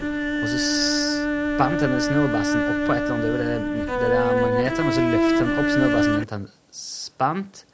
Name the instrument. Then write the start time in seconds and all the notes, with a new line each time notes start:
cello
0.00 D4
3.87 B3
4.68 E4
5.43 D4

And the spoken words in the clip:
Og så spant han den snurrebassen oppå et eller annet over det, det der magnetene, og så løftet han opp snurrebassen mens han spant.